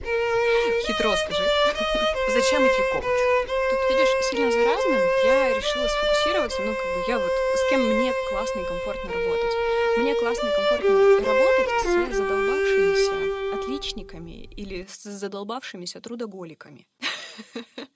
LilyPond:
\new Staff \with { instrumentName = "violin" } { \time 4/4 \tempo 4 = 139 ais'2 dis''4 d''4 | dis''4 c''2 b'4 | c''2 ais'4 c''4~ | c''4 d''2 c''4~ |
c''1~ | c''4 ais'2. | d''4 g'4 c''4 ais'8 f'8 | g'1 | }